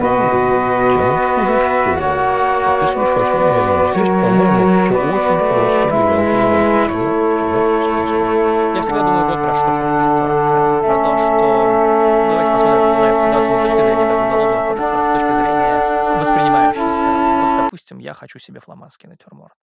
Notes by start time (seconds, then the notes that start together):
0.00 B2 F#4 B4 D#5
0.99 B3
1.47 E5
1.95 A#3 C#5 F#5
2.93 B3 B4 D5
3.93 F#3 A#4 C#5
4.91 B3 B4 D5
5.38 A3
5.89 G#3 E4 E5
6.87 A3 A4 C#5
8.86 D3 D4 F#5
10.81 A3 C#4 E5
14.75 D4 F#5
16.24 G5
16.74 C#4 E4 A5